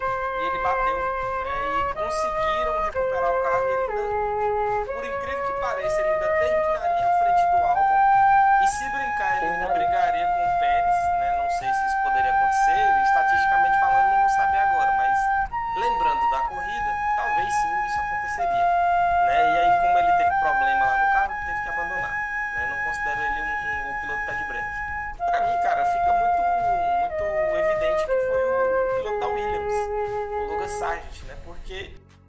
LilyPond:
\new Staff \with { instrumentName = "flute" } { \time 4/4 \tempo 4 = 62 c''4. cis''8 dis''4 c''4 | gis'4 cis''4 dis''4 f''4 | g''4 gis''4 f''2 | g''1 |
ais''4 gis''2 f''4~ | f''4 g''4 gis''2~ | gis''2 f''2 | dis''4 c''4 gis'2 | }